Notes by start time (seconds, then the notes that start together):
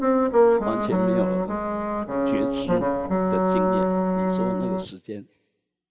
0.00 C4
0.32 A#3
0.59 G#3
0.90 F#3
1.47 G#3
2.06 C#3
2.67 F3
2.79 C#3
3.09 F#3